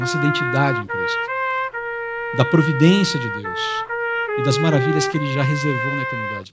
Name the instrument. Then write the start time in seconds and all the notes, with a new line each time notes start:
trumpet
0.00 F4
0.88 A#4
1.27 C5
1.73 A#4
3.43 A4
3.88 A#4
4.28 G#4
4.69 G4
5.13 C5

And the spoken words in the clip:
nossa identidade em Cristo, da providência de Deus e das maravilhas que Ele já reservou na eternidade